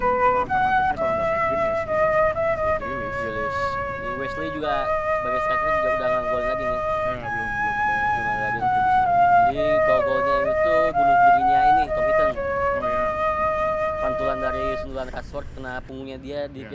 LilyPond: \new Staff \with { instrumentName = "flute" } { \time 4/4 \tempo 4 = 129 b'4 fis''4 e''2 | dis''4 e''8 dis''8 cis''2~ | cis''2 dis''2~ | dis''2.~ dis''8 gis''8~ |
gis''2~ gis''8 fis''4 f''8~ | f''8 dis''4 cis''4 dis''4 f''8~ | f''8 fis''4 dis''4 cis''4 dis''8~ | dis''1 | }